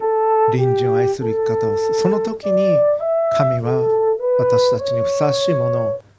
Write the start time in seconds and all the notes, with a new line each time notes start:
0.00 A4
0.57 G4
1.20 A4
2.42 D5
3.00 E5
3.63 A4
4.19 B4
4.78 C#5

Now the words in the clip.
隣人を愛する生き方をする。その時に神は私たちにふさわしいものを